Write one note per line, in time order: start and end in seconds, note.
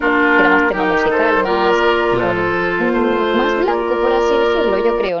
0.00 0.74 A#3
0.00 0.71 D4
0.00 0.72 F4
0.00 1.10 A#4
0.72 1.47 D#3
0.72 1.45 D#4
0.72 1.09 G4
1.10 1.44 A4
1.10 1.46 C5
1.44 2.20 A#3
1.44 5.09 F4
1.44 2.17 A#4
1.44 2.19 D5
2.19 2.92 F3
2.19 2.92 A4
2.19 3.66 C5
2.92 3.64 A3
2.92 3.66 C5
3.64 5.09 A#3
3.64 5.09 A#4
3.64 5.09 D5